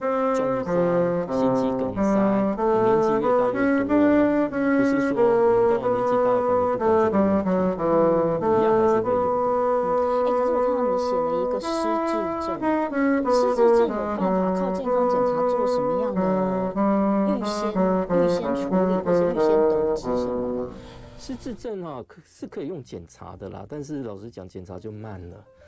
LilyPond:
\new Staff \with { instrumentName = "bassoon" } { \time 4/4 \tempo 4 = 93 c'4 f4 c4 g4 | a4 b8 cis'8 d'4 cis'4 | ais4 b4. a8 g8 fis8 | e4 a4 b2~ |
b2 e'4. dis'8 | cis'8 b8 ais8 gis8 fis4 b4~ | b4 fis4 g4 gis8 fis8 | f8 cis8 fis8 f8 dis4 b,4 | }